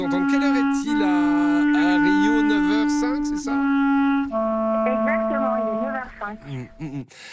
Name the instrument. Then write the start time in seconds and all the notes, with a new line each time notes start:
clarinet
0.00 C#4
0.84 D4
3.42 C#4
4.29 A3